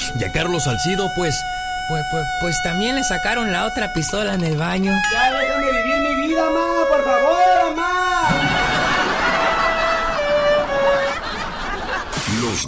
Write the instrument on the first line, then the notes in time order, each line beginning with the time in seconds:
violin
0.00 F#5
4.85 G#5
5.31 E5
6.30 C#5
7.75 F#5
9.22 E5
10.16 D5
10.67 C#5